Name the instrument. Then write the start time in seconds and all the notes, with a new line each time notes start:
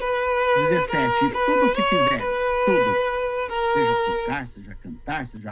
violin
0.00 B4
0.87 A#4
1.34 B4
1.74 C#5
2.19 B4
3.48 A#4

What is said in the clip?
17. E tudo o que fizerem, tudo, seja tocar, seja cantar, seja